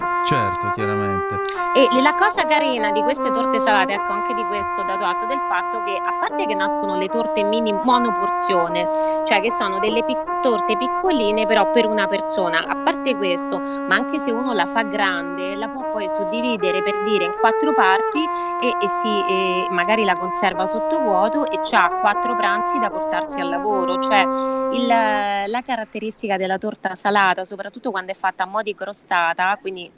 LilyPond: \new Staff \with { instrumentName = "trombone" } { \time 4/4 \tempo 4 = 76 f'4 g'4 f'4 dis'8 d'8 | c'4 f'2. | d'4 dis'4 f'4 dis'4 | f'8 dis'8 f'4 dis'2 |
cis'1 | dis'4 gis'4 a'4 f'4~ | f'2 dis'4. f'16 fis'16 | f'4 dis'8 cis'8 c'2 | }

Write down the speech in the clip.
Certo, chiaramente. E la cosa carina di queste torte salate, ecco anche di questo dato atto del fatto che a parte che nascono le torte mini monoporzione, cioè che sono delle pic- torte piccoline però per una persona, a parte questo, ma anche se uno la fa grande, la può poi suddividere per dire in quattro parti e, e si, e magari la conserva sotto vuoto e ha quattro pranzi da portarsi al lavoro, cioè il- la caratteristica della torta salata, soprattutto quando è fatta a mo' di crostata, quindi